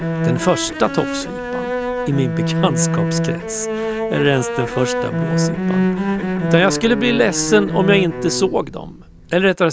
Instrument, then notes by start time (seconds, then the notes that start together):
cello
0.00 E3
0.38 E4
0.72 D#4
0.85 C#4
1.25 B3
2.11 E3
3.41 A3
4.25 A#3
4.69 B3
5.11 E3
5.56 F#3
5.97 G3
6.21 F#3
6.40 E3
6.61 D3
6.85 C#3
7.24 D#3
7.69 E3
8.09 B2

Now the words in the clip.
den första tofsvipan i min bekantskapskrets. Eller ens den första blåsippan. Utan jag skulle bli ledsen om jag inte såg dem. Eller rättare